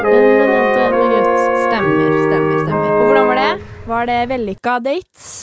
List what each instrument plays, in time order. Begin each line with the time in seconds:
0.00 tuba G#3, trombone G#4, horn C5, trumpet D#5
0.46 trombone F#4
0.90 tuba A#3, trombone F4, trumpet C#5
1.77 tuba D#3, trombone G4, horn A#4
2.66 tuba G#3, trombone D#4, horn G#4, trumpet C5